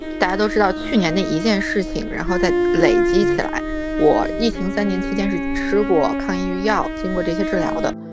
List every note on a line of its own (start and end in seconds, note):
0.00 2.26 D#4
2.26 3.39 F4
3.39 4.52 D#4
4.54 6.80 C#4
6.80 7.93 D#4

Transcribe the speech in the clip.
大家都知道去年那一件事情，然后再累积起来，我疫情三年期间是吃过抗抑郁药，经过这些治疗的。